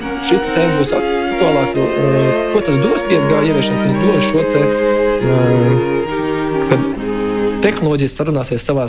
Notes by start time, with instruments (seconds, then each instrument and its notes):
0.00 cello A#3, viola C#4, violin A#4 F#5
0.42 cello C4, viola D#4
0.84 cello C#4, viola F4, violin G#4
0.90 violin F5
1.31 violin A#4
1.74 cello A3, violin C5 D#5
2.60 cello A#3, violin A#4 C#5
3.06 cello G#3
3.47 cello G3, viola D#4, violin D#5
3.94 violin C#5
4.33 cello G#3, violin G#4 C5
5.19 cello C#3, viola F4, violin A#4
6.05 cello D#3, viola D#4, violin G4
6.52 viola C#4
6.95 cello G#2, viola C4, violin D#4 G#4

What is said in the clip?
šī tēma būs aktuālāka, un ko tas dos 5G ieviešana, tas dos šo te, uh, kad tehnoloģijas sarunāsies savā